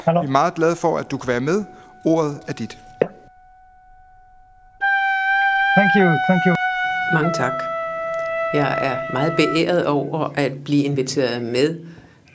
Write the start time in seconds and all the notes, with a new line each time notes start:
0.00 F#5
4.81 G5
5.98 F#5
7.21 E5